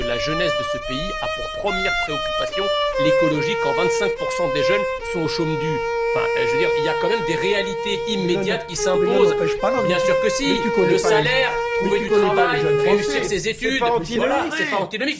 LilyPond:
\new Staff \with { instrumentName = "violin" } { \time 4/4 \tempo 4 = 144 d''2 dis''2 | f''4 dis''4 d''4 c''4 | ais'2 c''2 | ais'1~ |
ais'1~ | ais'4 gis'2 c''4~ | c''4 ais'4. a'8 ais'4~ | ais'4 gis'8 g'8 gis'2 | }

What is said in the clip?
la jeunesse de ce pays a pour première préoccupation l'écologie quand 25% des jeunes sont au chaume du Enfin, euh, je veux dire, il y a quand même des réalités immédiates qui s'imposent. Bien sûr que si. Le salaire, trouver du travail, réussir ses études. C'est pas antinomique.